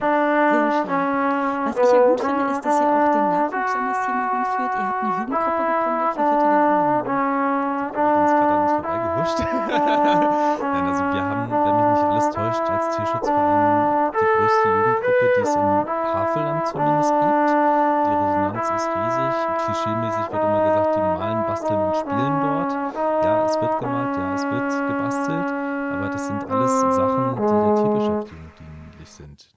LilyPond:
\new Staff \with { instrumentName = "trombone" } { \time 4/4 \tempo 4 = 68 d'4 cis'4 b8 cis'8 d'4 | fis'2 e'4 d'4 | cis'4 d'4 e'4 d'4 | cis'4 d'4 e'4 d'4 |
a'4 b'8 d'8 e'4 d'4~ | d'4 e'2 dis'4 | e'8 dis'8 cis'4 dis'4 cis'4~ | cis'2 c'4 gis4 | }